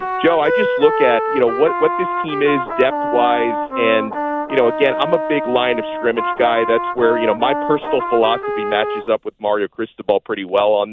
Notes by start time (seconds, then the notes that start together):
0.00 F#4
0.43 B4
0.81 A4
1.47 G4
1.66 F4
2.28 G4
2.46 F4
2.68 E4
2.88 D4
3.69 C4
4.13 D4
4.48 D#4
6.16 F4
6.38 D#4
6.55 F4
7.00 D#4
7.39 D4
7.85 D#4
7.99 F4
8.22 G4
8.42 G#4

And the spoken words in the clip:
Joe, I just look at you know what what this team is depth wise and you know, again, I'm a big line of scrimmage guy. That's where, you know, my personal philosophy matches up with Mario Cristobal pretty well on